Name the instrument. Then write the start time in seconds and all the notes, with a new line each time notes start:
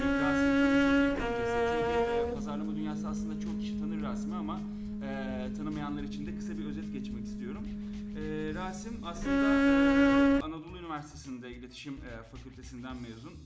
cello
0.00 C#4
1.19 A#3
2.32 G#3
9.25 C#4